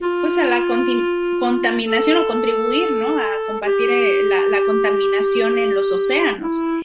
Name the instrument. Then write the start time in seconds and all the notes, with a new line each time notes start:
clarinet
0.00 F4
1.84 A4
3.63 G4
6.39 E4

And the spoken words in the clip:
pues a la contaminación o contribuir, ¿no? A combatir eh, la, la, contaminación en los océanos.